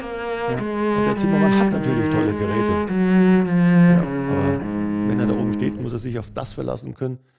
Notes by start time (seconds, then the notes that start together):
0.00 A#3
0.59 G#3
1.16 G3
1.71 D#3
2.30 G#3
2.88 F#3
3.46 F3
4.02 C#3
4.62 G#2